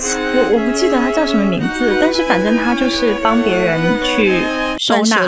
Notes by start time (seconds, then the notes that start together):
0.00 C4 D#4 G#4 F#5
0.52 C#4 E5
1.58 D#4 F#4 F#5
1.87 B4
2.12 E4 G#5
2.43 D#4
2.65 C#4 C#5
2.94 B3
3.21 A3 F#5
3.71 B3 D#4 B4
4.00 C#5
4.24 C4 D#5 G#5